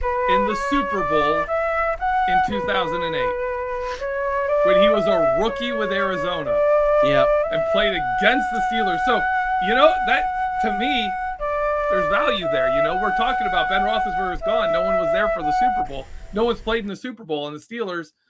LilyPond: \new Staff \with { instrumentName = "flute" } { \time 4/4 \tempo 4 = 121 b'4 cis''4 d''4 e''4 | fis''4 b'2. | cis''4 d''4 e''4 cis''4~ | cis''4 d''2 e''4 |
fis''1~ | fis''2. d''4~ | d''4 e''4 fis''2~ | fis''4 e''2 fis''4 | }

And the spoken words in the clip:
in the Super Bowl in 2008 when he was a rookie with Arizona. Yeah. And played against the Steelers. So, you know, that to me, there's value there. You know, we're talking about Ben Roethlisberger's gone. No one was there for the Super Bowl. No one's played in the Super Bowl, and the Steelers